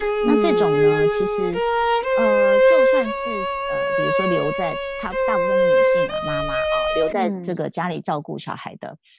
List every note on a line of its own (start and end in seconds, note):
0.00 1.52 G#4
1.53 2.03 A#4
2.03 3.04 C5
3.04 5.08 C#5
5.11 6.08 C5
6.08 7.10 D#5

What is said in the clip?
那这种呢，其实呃，就算是呃，比如说留在他大部分女性啊，妈妈啊，留在这个家里照顾小孩的，